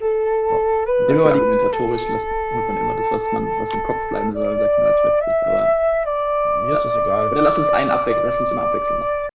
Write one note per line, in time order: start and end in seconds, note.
0.00 0.85 A4
0.85 1.72 B4
1.72 4.32 A4
4.34 5.20 D5
5.20 6.05 E5
6.05 9.29 D5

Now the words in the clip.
Ja. Sagt, argumentatorisch lässt, holt man immer das, was man, was im Kopf bleiben soll, sagt man als letztes. Aber mir ist das egal. Oder lass uns einen abwechseln, lass uns immer abwechselnd machen.